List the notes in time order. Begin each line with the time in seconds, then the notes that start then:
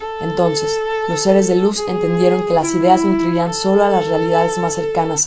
0.00 A4
1.76 G#4
2.62 E4
3.46 A4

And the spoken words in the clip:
Entonces, los seres de luz entendieron que las ideas nutrirían solo a las realidades más cercanas